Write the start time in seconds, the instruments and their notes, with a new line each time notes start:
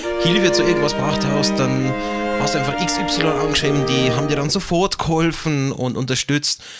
0.00 cello A#3, viola F4, violin A#4 D5
0.46 cello G#3
0.89 cello G3, viola D#4, violin D#5
1.80 cello G#3, violin C5 F5
2.68 cello A#3, viola D4, violin A#4
3.15 violin G#4
3.58 cello D#3, viola A#3, violin G4 D#5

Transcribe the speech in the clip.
Hilfe zu irgendwas braucht hast, dann hast einfach XY angeschrieben, die haben dir dann sofort geholfen und unterstützt.